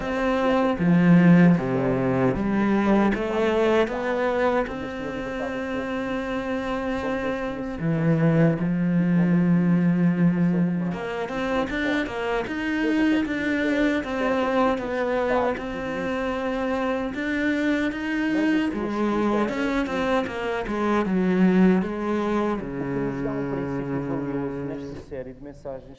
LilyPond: \new Staff \with { instrumentName = "cello" } { \time 4/4 \tempo 4 = 77 c'4 f4 c4 g4 | a4 b4 c'2~ | c'2 e4 f4~ | f2 ais8 c'8 d'8 ais8 |
dis'4 d'4 c'4 b4 | c'2 d'4 dis'4 | gis4 cis'8 c'8 ais8 gis8 fis4 | gis4 cis2. | }